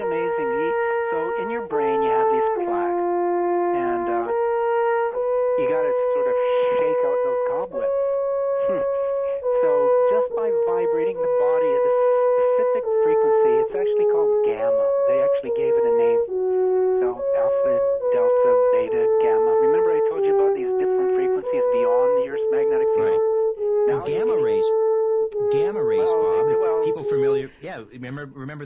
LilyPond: \new Staff \with { instrumentName = "horn" } { \time 4/4 \tempo 4 = 70 ais'2 a'4 f'4~ | f'4 ais'4 b'2~ | b'4 cis''2 b'4 | ais'4 b'2 a'4 |
gis'4 cis''4 ais'4 fis'4 | cis''4 b'4 a'4. g'8 | fis'4 b'4 a'4. gis'8 | a'4. gis'8 a'4. gis'8 | }